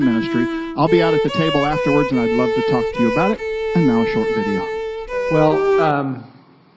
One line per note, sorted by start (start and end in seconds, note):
0.00 0.83 E4
0.86 1.28 A4
1.28 1.69 C#5
1.69 2.11 B4
2.12 2.92 A4
2.92 3.35 B4
3.38 5.07 A4
5.07 5.49 B4
5.50 5.90 G4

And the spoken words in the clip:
ministry, I'll be out at the table afterwards, and I'd love to talk to you about it. And now a short video. Well, um,